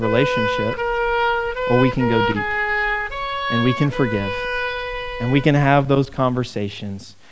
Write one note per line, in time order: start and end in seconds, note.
0.00 0.77 B4
0.77 1.55 A#4
1.55 1.94 B4
1.98 2.34 A#4
2.34 3.10 G#4
3.10 3.88 C#5
3.91 5.47 B4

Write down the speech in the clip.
relationship. Or we can go deep and we can forgive and we can have those conversations